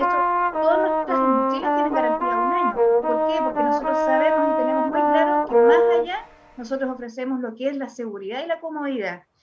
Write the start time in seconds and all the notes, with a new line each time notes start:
0.00 F4
0.53 D#4
1.07 C4
1.63 D4
1.92 D#4
2.20 F4
2.75 A#3
3.02 D#4
3.54 D4
3.82 D#4
4.92 D4
5.51 A#3